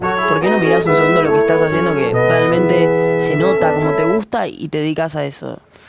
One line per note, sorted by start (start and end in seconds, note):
0.00 0.41 F#3
0.00 0.17 F#4
0.00 0.21 A4
0.00 0.41 C#5
0.17 0.38 E4
0.17 0.42 G#4
0.41 0.62 B3
0.41 0.62 D#4
0.41 0.82 F#4
0.41 0.84 D#5
0.62 0.82 A3
0.62 0.83 C#4
0.82 1.25 G#3
0.82 1.27 B3
0.82 1.66 E4
0.82 1.25 E5
1.25 1.70 A3
1.25 1.46 A3
1.25 2.09 C#5
1.46 1.67 B3
1.70 2.10 F#3
1.70 2.12 C#4
1.70 2.53 A4
2.10 2.53 B2
2.10 3.39 B3
2.10 2.53 D#5
2.53 3.37 E3
2.53 3.37 G#4
2.53 4.21 E5
3.37 3.57 A3
3.37 3.60 C#4
3.37 4.21 A4
3.57 3.79 B3
3.57 3.81 D4
3.81 4.21 C#4
3.81 4.21 E4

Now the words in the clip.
¿por qué no mirás un segundo lo que estás haciendo que realmente se nota como te gusta y te dedicas a eso?